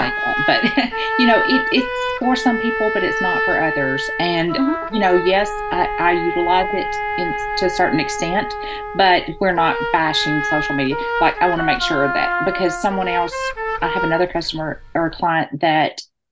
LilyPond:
\new Staff \with { instrumentName = "oboe" } { \time 4/4 \tempo 4 = 135 gis'2 a'2 | b'4 a'2.~ | a'2 e'4 a'4 | gis'1~ |
gis'1~ | gis'4. ais'4 gis'4.~ | gis'8 ais'4 gis'8 fis'8 f'4.~ | f'4 ais'4 c''8 a'8 ais'4 | }